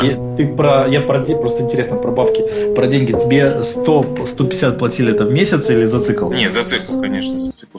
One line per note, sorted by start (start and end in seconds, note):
0.00 0.62 B2
0.63 1.26 B3
1.28 1.88 A#3
1.88 2.18 B3
2.18 2.49 A3
2.49 3.12 G#3
3.12 3.74 A#3
3.74 4.36 B3
4.40 5.01 F#3
5.01 5.63 G#3
5.63 5.94 A3
5.94 6.26 G#3
6.27 6.88 F#3
6.88 7.51 C4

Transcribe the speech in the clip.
я, ты про, я про, просто интересно про бабки, про деньги. Тебе 100, 150 платили это в месяц или за цикл? Не, за цикл, конечно, за цикл.